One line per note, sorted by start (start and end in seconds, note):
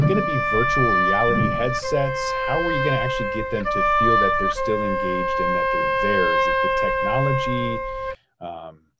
0.00 1.82 D5
1.82 3.64 C5
3.64 4.55 D5
4.55 8.15 C5